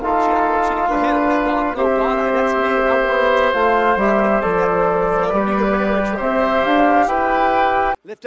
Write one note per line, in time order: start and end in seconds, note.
0.00 0.88 D#4
0.00 1.77 F4
0.00 0.89 A4
0.00 1.76 F5
0.88 1.75 D4
0.88 1.77 B4
1.75 3.07 C4
1.75 3.53 G4
1.75 5.28 C5
1.75 3.53 E5
3.08 3.52 B3
3.53 3.96 A3
3.53 3.97 F4
3.53 3.97 F5
3.96 4.40 G3
3.96 4.41 G4
3.96 4.41 E5
4.41 5.31 F3
4.41 5.30 A4
4.41 6.17 D5
5.28 6.19 G3
5.28 7.95 G4
5.28 6.16 B4
6.16 6.63 C4
6.16 7.05 C5
6.16 6.64 E5
6.64 7.06 D4
6.64 7.07 F5
7.06 7.95 E4
7.06 7.95 B4
7.06 7.95 G5